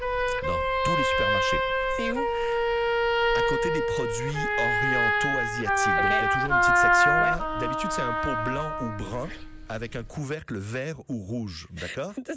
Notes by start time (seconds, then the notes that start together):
0.00 B4
0.42 C5
2.15 A#4
4.34 G#4
5.64 G4
6.49 F4
7.38 D#4